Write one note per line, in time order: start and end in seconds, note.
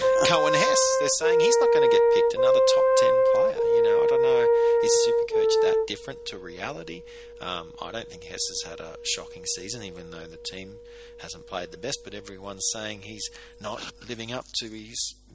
0.00 1.17 C5
1.20 2.35 A#4
2.35 3.53 C5
3.55 5.30 A#4
5.30 5.88 A4
5.88 14.10 A#4